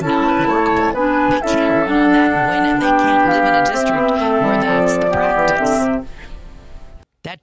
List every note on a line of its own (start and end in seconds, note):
0.00 0.46 C#4
0.00 0.95 E4
0.00 0.26 A4
0.00 0.93 A5
0.26 0.47 B4
0.46 0.92 A3
0.46 0.93 C#5
0.93 1.39 B3
0.93 1.41 D4
0.93 1.39 B4
0.93 1.41 G#5
1.41 1.88 C#4
1.41 1.85 E4
1.41 2.80 A4
1.41 1.87 E5
1.85 3.70 D4
1.85 2.77 D4
1.85 2.80 F#5
2.77 3.70 B3
2.77 4.18 G4
2.77 3.27 G5
3.27 3.73 F5
3.71 5.08 C4
3.71 3.93 C4
3.71 4.64 E5
3.93 4.16 B3
4.19 4.41 A3
4.19 5.10 A4
4.41 4.64 G3
4.64 5.34 F3
4.64 5.55 D5
5.08 5.54 B3
5.08 6.02 G4
5.34 5.57 E3
5.55 5.77 D3
5.55 6.03 C4
5.55 6.02 E5
5.77 6.00 C3